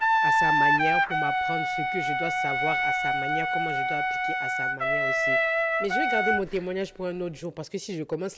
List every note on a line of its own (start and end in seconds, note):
0.00 0.79 A5
0.79 1.05 G5
1.10 4.79 F#5
4.79 5.86 E5
5.89 6.43 F#5